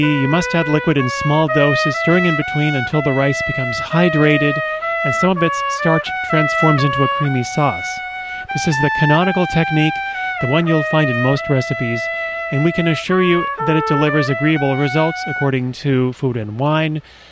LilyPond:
\new Staff \with { instrumentName = "trumpet" } { \time 4/4 \tempo 4 = 124 b'2 cis''4 dis''4 | e''4 fis''4 e''2 | dis''2 e''4 cis''4 | d''8 fis''8 e''4 cis''4 fis''4~ |
fis''4. g''8 a''4 g''4~ | g''4 fis''8 e''8 dis''4. e''8~ | e''2. cis''4 | a'4 d''8 e''8 fis''2 | }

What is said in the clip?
You must add liquid in small doses, stirring in between until the rice becomes hydrated and some of its starch transforms into a creamy sauce. This is the canonical technique, the one you'll find in most recipes, and we can assure you that it delivers agreeable results according to Food and Wine.